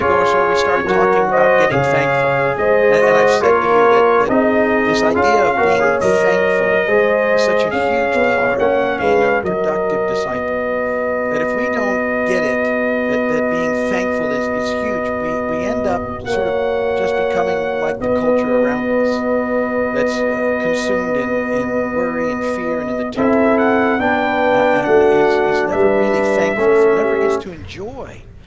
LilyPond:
<<
  \new Staff \with { instrumentName = "trumpet" } { \time 4/4 \tempo 4 = 70 cis''4. dis''8 f''4 dis''4 | cis''4 dis''4 f''4 dis''4~ | dis''4 f''4 fis''8 f''8 dis''4~ | dis''1~ |
dis''2. fis''4~ | fis''4 dis''2.~ | dis''2. e''8 fis''8 | g''4 fis''4 e''2 | }
  \new Staff \with { instrumentName = "horn" } { \time 4/4 gis'4 ais'8 c''8 cis''4 c''4 | ais'4 gis'4. cis''4. | c''4 cis''4. b'8 ais'4 | b'1~ |
b'2. cis''4~ | cis''4 b'2.~ | b'2. a'4 | b'4 fis'4 b'4 a'8 g'8 | }
  \new Staff \with { instrumentName = "trombone" } { \time 4/4 f'4 fis'4 gis'4. fis'8 | f'4 dis'4 f'8 fis'16 gis'16 ais'4 | gis'2 cis'4 fis'4~ | fis'1~ |
fis'1~ | fis'1~ | fis'2. e'4 | d'2. cis'4 | }
  \new Staff \with { instrumentName = "tuba" } { \time 4/4 cis'4 fis4 cis4 gis4 | ais4 c'4 cis'8 ais8 fis4 | gis4 cis'8 b8 ais8 gis8 fis4 | b1~ |
b2. ais4~ | ais4 b2.~ | b2. c'4 | b4 a4 g4 a4 | }
>>